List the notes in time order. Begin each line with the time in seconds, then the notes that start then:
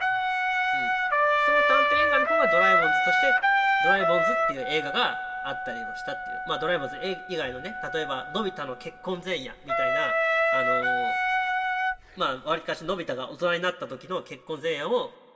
0.00 F#5
1.11 D5
2.26 E5
2.82 F#5
3.42 G5
3.99 E5
4.55 F#5
9.68 E5
10.82 F#5